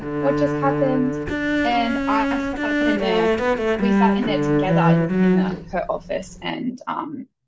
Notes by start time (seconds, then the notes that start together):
0.00 D3
1.29 D4
1.71 C#4
2.56 D4
2.99 A3
3.38 B3
3.57 A3
3.80 G3
4.26 D3
4.67 E3
5.08 F#3